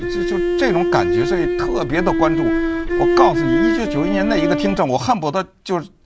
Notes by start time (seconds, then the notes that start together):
0.00 F4
1.92 E4
2.88 F4
3.32 E4
3.84 D4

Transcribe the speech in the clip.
就就这种感觉，所以特别的关注。我告诉你，一九九一年那一个听证，我恨不得就